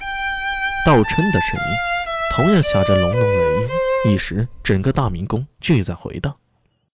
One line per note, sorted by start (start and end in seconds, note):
0.00 1.03 G5
1.03 1.55 A5
1.55 2.06 F5
2.06 2.58 E5
2.62 3.13 D5
3.13 3.65 B4
3.68 4.20 C5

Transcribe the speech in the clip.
道琛的声音同样下着隆隆雷音，一时整个大明宫俱在回荡。